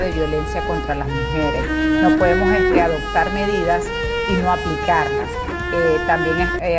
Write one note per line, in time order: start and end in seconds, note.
0.01 1.08 G#4
1.08 1.63 A#4
1.67 2.17 D#4
2.17 2.72 F#4
2.78 3.86 G#4
3.86 4.39 A#4
4.39 5.22 G#4
5.24 5.34 A#4
5.34 5.47 B4
5.51 6.59 F4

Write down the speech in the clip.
de violencia contra las mujeres. No podemos este, adoptar medidas y no aplicarlas. Eh, también eh,